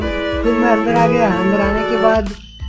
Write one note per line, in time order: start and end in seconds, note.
0.00 0.44 G#3
0.00 1.71 E4
0.00 0.43 B4
0.00 0.42 D5
0.42 0.87 A3
0.42 0.87 A4
0.42 0.85 C#5
0.87 1.27 E3
0.87 1.29 G#4
0.87 1.31 B4
1.27 1.70 A3
1.27 2.15 A4
1.27 1.74 C#5
1.71 1.94 G#3
1.71 2.14 F#4
1.71 2.15 D5
1.96 2.15 F#3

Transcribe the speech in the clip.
फिर मैं अंदर आ गया। अंदर आने के बाद